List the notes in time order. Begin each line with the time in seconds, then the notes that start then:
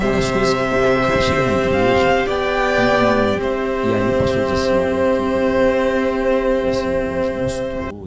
0.00 C3 G4 C5 E5
1.12 C4
1.71 F5
2.26 B3 D5 G5
3.38 C4 C5 E5